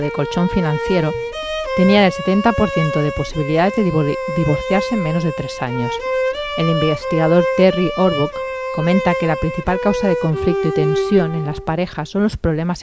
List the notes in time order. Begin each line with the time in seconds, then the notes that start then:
0.00 A#4
1.32 D#5
1.65 C5
1.97 C#5
3.32 C5
5.66 A#4
6.00 C5
6.33 D5
7.00 C5
7.67 D5
8.32 C5
9.67 B4
10.32 G4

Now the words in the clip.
de colchón financiero tenían el 70% de posibilidades de divorciarse en menos de tres años el investigador Terry Orbuck comenta que la principal causa de conflicto y tensión en las parejas son los problemas